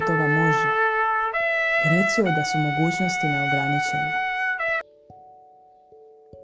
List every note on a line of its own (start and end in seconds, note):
0.00 1.32 A4
1.32 2.22 E5
2.25 4.59 F#5
4.59 4.81 E5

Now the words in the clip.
toga može. I reci joj da su mogućnosti neograničene.